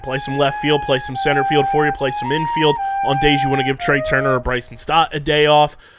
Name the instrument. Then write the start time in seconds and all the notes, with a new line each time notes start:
flute
0.00 G#5
1.13 G5
1.97 G#5
2.24 A#5
2.77 G5
3.78 F5
3.89 D#5